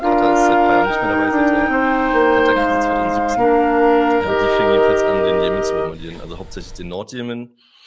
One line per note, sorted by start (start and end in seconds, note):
0.00 0.86 D4
0.00 0.86 F4
0.00 1.70 A#4
0.00 0.84 F5
0.84 1.30 D#4
0.84 3.38 D#4
0.84 2.53 G5
1.30 1.68 D4
1.68 2.10 C4
1.68 3.38 C5
2.12 2.54 A#3
2.54 3.36 G#3
2.54 4.23 F5
3.36 4.21 A#3
3.36 4.23 D4
3.36 5.92 A#4
4.24 5.93 D#3
4.24 5.94 G4
4.24 5.93 D#5